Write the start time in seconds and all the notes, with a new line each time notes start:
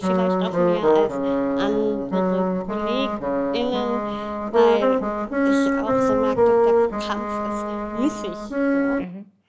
0.01 F#3
0.51 F3
0.82 D#3
1.07 C#3
2.10 F#3
2.67 G#3
3.19 C#3
3.72 G#3
4.52 A#3
4.80 C4
5.00 G#3
5.30 C#4
5.86 C4
6.35 A#3
6.91 G#3
8.49 C#4